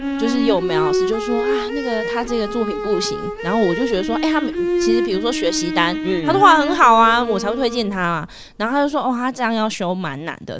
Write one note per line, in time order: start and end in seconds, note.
0.00 0.57 C#4
0.57 1.12 F#4
1.12 1.69 G#4
1.69 2.25 A#4
2.27 3.39 G#4
3.39 3.95 A#4
3.95 4.52 D#4
4.54 5.09 F4
5.09 6.22 D#4
6.22 6.79 D4
6.80 7.93 A#3